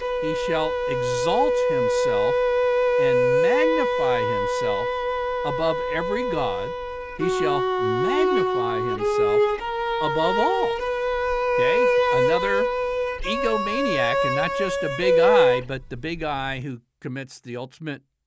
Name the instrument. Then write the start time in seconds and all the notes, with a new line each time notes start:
violin
0.00 B4
7.18 F#4
8.98 G#4
9.59 A#4
10.79 B4
13.22 C#5
15.01 B4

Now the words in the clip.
he shall exalt himself and magnify himself above every God. He shall magnify himself above all. Okay, another egomaniac, and not just a big I, but the big I who commits the ultimate